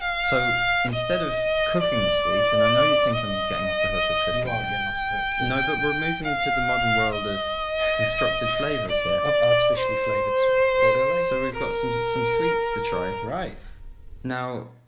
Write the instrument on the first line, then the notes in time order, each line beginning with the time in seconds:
violin
0.00 F5
0.92 D#5
1.80 D5
3.12 D#5
4.46 G5
6.24 F5
7.11 D#5
8.89 D5
9.75 C5
11.53 A#4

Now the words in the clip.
So instead of cooking this week, and I know you think I'm getting off the hook of cooking. You are again. getting off the hook. Yeah. No, but we're moving into the modern world of constructed flavours here. Of artificially flavoured. s- What are they? So we've got some some sweets to try. Right. Now